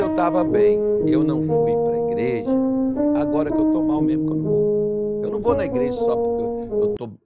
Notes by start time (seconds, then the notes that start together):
0.00 D#4
0.51 G#3
1.00 D#3
1.48 A#3
2.45 C4
2.96 D4
3.49 D#4
3.97 D#3
4.44 G#3
5.47 C#4
5.72 B3
5.96 A#3
6.69 G#3